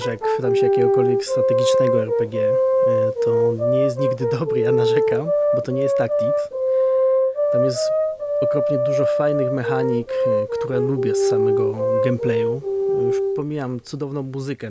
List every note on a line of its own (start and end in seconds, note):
0.00 0.20 B4
0.21 0.42 A4
0.42 1.26 G4
1.26 2.07 C5
2.07 2.28 A#4
2.32 3.15 C5
3.15 3.57 A#4
3.58 3.96 D5
3.96 4.17 C5
4.19 4.40 A#4
4.44 5.24 A4
5.24 5.66 D5
5.68 6.07 C#5
6.07 6.49 D5
6.51 7.34 C5
7.34 7.74 D5
7.74 8.16 D#5
8.19 9.62 D5
9.62 10.04 A#4
10.07 10.48 C5
10.48 10.69 A#4
10.70 10.91 G#4
10.94 11.75 G4
11.75 12.17 C5
12.18 12.60 A#4
12.62 13.46 G4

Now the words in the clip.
że jak chwytam się jakiegokolwiek strategicznego RPG, e, to nie jest nigdy dobry, ja narzekam, bo to nie jest Tactics. Tam jest okropnie dużo fajnych mechanik, e, które lubię z samego gameplayu. Już pomijam cudowną muzykę,